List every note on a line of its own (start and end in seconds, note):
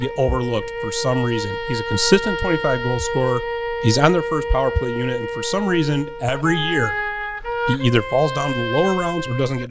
0.00 6.43 A#4
6.44 7.40 G#4
7.44 7.76 A#4
7.79 9.67 C5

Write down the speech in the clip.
get overlooked for some reason. He's a consistent 25 goal scorer. He's on their first power play unit, and for some reason, every year, he either falls down to the lower rounds or doesn't get